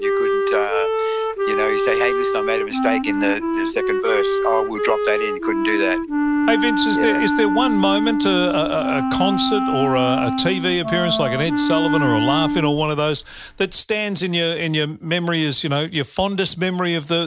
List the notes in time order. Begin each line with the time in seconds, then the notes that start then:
0.00 G4
0.67 A4
1.36 G4
2.69 C4
3.02 D4
3.37 E4
3.73 F#4
4.02 G4
4.74 G#4
5.39 E4
6.06 D4
8.76 C4
10.80 A3
11.45 D4